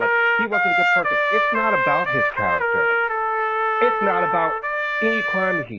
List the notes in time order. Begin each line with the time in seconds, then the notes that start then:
0.00 A#4
0.52 F5
1.03 D5
1.54 C5
2.05 D5
2.36 C5
2.59 A#4
3.09 A4
4.62 D5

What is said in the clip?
like, he wasn't a good person. It's not about his character. It's not about any crime that he